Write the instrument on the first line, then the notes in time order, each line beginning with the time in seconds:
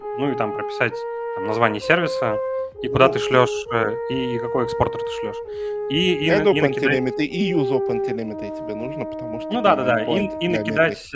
horn
0.00 G#4
0.88 A#4
1.80 C5
2.74 G#4
3.65 A#4
5.45 G#4
7.29 G4
8.18 D#4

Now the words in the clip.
Ну и там прописать там, название сервиса, и куда ну, ты шлешь, э, и какой экспортер ты шлешь. И, и, Add и накидать... и use OpenTelemetry тебе нужно, потому что... Ну да-да-да, и, и накидать...